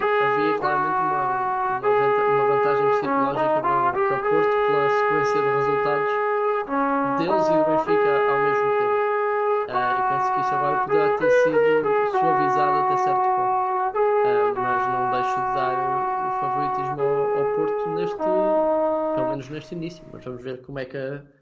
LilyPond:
\new Staff \with { instrumentName = "trombone" } { \time 4/4 \tempo 4 = 99 gis'4 fis'2 gis'4~ | gis'4 cis'8 dis'8 f'8 g'8 gis'4~ | gis'2. cis'4 | dis'4 gis'2. |
fis'2 gis'8 b'8 ais'8 gis'8 | fis'2. gis'4 | fis'1 | gis'2 dis'2 | }